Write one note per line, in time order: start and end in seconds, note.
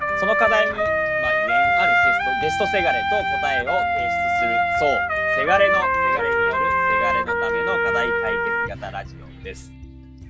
0.00 0.72 D5
0.77 1.48 D#5
1.48 2.19 F5
2.19 3.63 G5
3.66 5.09 F5
5.09 5.45 D#5
5.45 5.82 D5
5.82 6.18 C5
6.18 6.53 A#4
6.53 7.25 C5
7.27 8.71 A#4